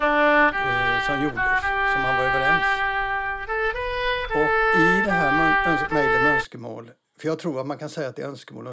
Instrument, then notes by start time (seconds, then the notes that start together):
oboe
0.00 D4
0.51 G4
1.35 F#4
1.61 G4
3.47 A4
3.74 B4
4.29 A4
5.08 G4
5.90 A4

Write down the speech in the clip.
eh, som gjordes, som man var överens. Och i det här mejlet med önskemål, för jag tror att man kan säga att det är önskemål och